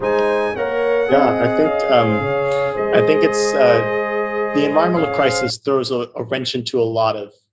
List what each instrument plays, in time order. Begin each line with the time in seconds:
0.00 tuba G#3, trombone D#4, horn C5, trumpet G#5
0.55 tuba A#3, trombone A#4, horn C#5, trumpet F#5
1.07 tuba C4, trombone G#4, horn D#5
1.64 tuba C#4, trumpet F5
1.94 horn C#5
2.06 horn C5
2.20 tuba C#3, horn C#5
2.73 tuba G#3, horn C5, trumpet D#5
4.94 tuba C#4, horn C#5, trumpet F5
5.22 horn C5